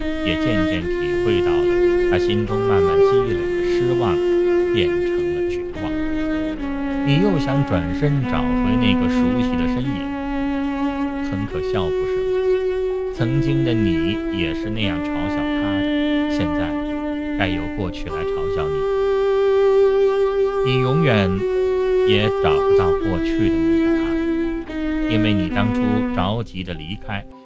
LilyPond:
\new Staff \with { instrumentName = "viola" } { \time 4/4 \tempo 4 = 73 dis'4 f'2 g'4 | f'2. dis'4 | cis'2 b2 | cis'2 fis'2 |
e'2 d'2~ | d'2 g'2~ | g'2 fis'4 g'4 | e'2 dis'4 b4 | }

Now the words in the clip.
也渐渐体会到了他心中慢慢积累的失望，变成了绝望。你又想转身找回那个熟悉的身影，很可笑，不是吗？曾经的你也是那样嘲笑他的，现在。该由过去来嘲笑你了，你永远也找不到过去的那个他了，因为你当初着急的离开，